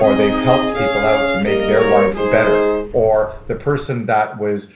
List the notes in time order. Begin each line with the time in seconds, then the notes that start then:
0.00 C4 D#4 G#4 D#5
0.70 C#4 F5
0.77 C#4
1.44 G3 A#3 A#4 D#5
1.77 C#5
2.14 G#3 D#4 G#4 C5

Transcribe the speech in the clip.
or they've helped people out to make their lives better, or the person that was